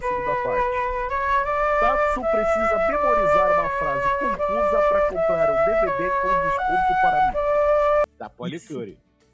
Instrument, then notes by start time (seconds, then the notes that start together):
flute
0.01 B4
1.09 C#5
1.44 D5
2.21 E5
2.92 D5
3.62 C#5
4.37 D5
5.14 E5
5.86 C#5
6.58 F#5
7.33 D5